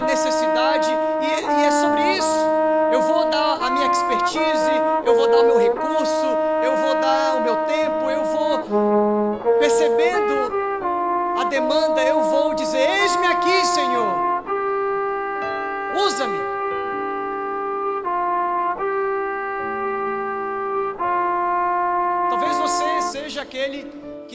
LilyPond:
\new Staff \with { instrumentName = "trombone" } { \time 4/4 \tempo 4 = 83 dis'2 d'4 dis'4~ | dis'4 f'4 dis'4 ais4 | dis'1 | gis4 ais4 gis'8 g'8 f'4 |
dis'2 f'2 | g'1~ | g'4 f'4 g'2~ | g'4 f'2. | }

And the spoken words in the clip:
necessidade e é, e é sobre isso. Eu vou dar a minha expertise, eu vou dar o meu recurso, eu vou dar o meu tempo, eu vou percebendo a demanda, eu vou dizer: Eis-me aqui, Senhor, usa-me. Talvez você seja aquele que